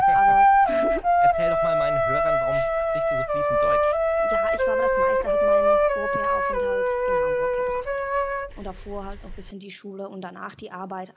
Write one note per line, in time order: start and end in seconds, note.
0.00 0.65 G5
0.66 0.98 E5
1.03 1.32 F5
1.32 3.27 E5
3.27 3.92 D5
3.92 4.57 E5
4.58 5.23 C5
5.25 5.88 D5
5.88 6.52 C#5
6.52 7.83 B4
7.84 8.50 C#5